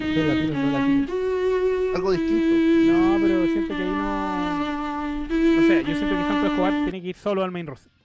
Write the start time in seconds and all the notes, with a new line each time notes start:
0.00 D#4
0.52 C#4
1.08 F#4
2.13 E4
3.70 D4
5.29 E4
5.85 D4